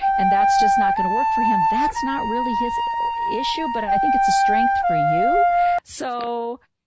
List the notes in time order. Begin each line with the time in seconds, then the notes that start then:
0.00 G5
0.95 A5
1.94 A#5
3.86 G5
4.83 F5